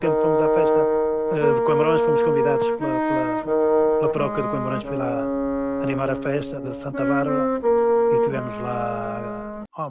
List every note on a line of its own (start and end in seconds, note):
0.01 1.39 D#3
1.40 2.78 A#3
2.79 3.45 D#4
3.45 4.14 D#3
4.15 4.82 G#3
4.82 6.89 C#3
6.92 7.25 C#4
7.25 7.60 C4
7.62 8.30 A#3
8.30 9.66 G#3